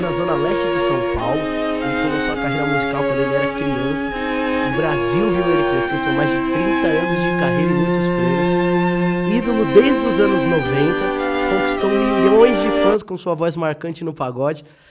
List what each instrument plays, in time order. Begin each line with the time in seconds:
0.00 cello A#3, viola F4, violin A#4 C#5
1.18 cello C4, viola D#4, violin G#4 D#5
1.80 violin F5
2.09 violin F#5
2.34 viola C#4, cello C#4, violin F5
2.95 violin C#5
3.54 violin G#5
4.12 cello C4, viola D#4
4.71 cello A#3, viola F4, violin C#5
5.34 violin G5
5.88 cello C4, viola E4, violin C5
6.51 violin G#5
7.07 cello F3, viola F4
7.68 violin A5
9.41 cello C4, viola E4, violin G5
10.58 cello B3, viola D4, violin G4
11.18 violin F5
11.77 viola C4, cello C4, violin D#5
12.38 cello A#3, viola D4, violin D5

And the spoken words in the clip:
na zona leste de São Paulo. Ele começou a carreira musical quando ele era criança. O Brasil viu ele crescer, são mais de 30 anos de carreira e muitos prêmios. Ídolo desde os anos 90, conquistou milhões de fãs com sua voz marcante no pagode